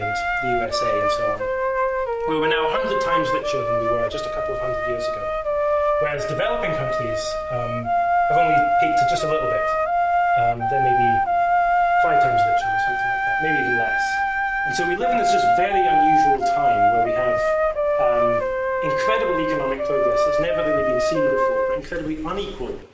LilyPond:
\new Staff \with { instrumentName = "flute" } { \time 4/4 \tempo 4 = 88 f''4 d''4 c''4 ais'4 | c''4 d''4 dis''2 | d''4 dis''2~ dis''8 f''8~ | f''4. dis''4 f''4 g''8~ |
g''8 f''2 g''4.~ | g''2 f''4 g''4 | f''4 dis''4 d''4 c''4~ | c''4 d''4 dis''4 c''4 | }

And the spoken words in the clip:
and the USA and so on. We were now 100 times richer than we were just a couple of hundred years ago. Whereas developing countries um, have only peaked just a little bit. Um, they may be five times richer or something like that, maybe even less. And so we live in this just very unusual time where we have um, incredible economic progress that's never really been seen before, but incredibly unequal